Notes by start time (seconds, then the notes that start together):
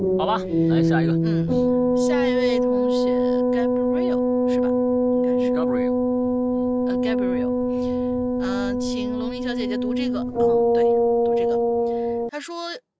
0.00 F#3
0.48 E3
1.48 B3
10.35 A#3